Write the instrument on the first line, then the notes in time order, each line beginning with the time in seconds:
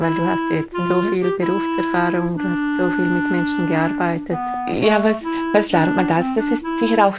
clarinet
0.00 E4
0.71 F4
1.19 G4
1.39 E4
2.34 D4
4.29 B3
4.79 A3
5.21 E4
5.69 D4
6.15 C4
6.36 D4
6.60 E4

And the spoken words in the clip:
Weil du hast jetzt mhm. so viel Berufserfahrung, du hast so viel mit Menschen gearbeitet. Ja, was, was lernt man das? Das ist sicher auch